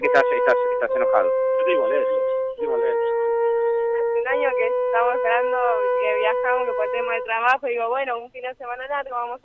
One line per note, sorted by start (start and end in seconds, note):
0.01 0.86 B4
0.87 2.58 C5
2.58 4.28 A#4
4.28 7.28 B4